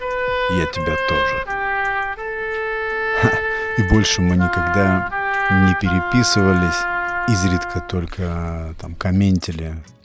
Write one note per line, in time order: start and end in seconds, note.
0.00 0.73 B4
0.74 1.46 C5
1.46 2.16 G4
2.16 4.36 A4
4.38 5.10 F4
5.10 5.83 G4
5.83 8.03 F4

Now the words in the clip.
я тебя тоже. Ха, и больше мы никогда не переписывались, изредка только там комментили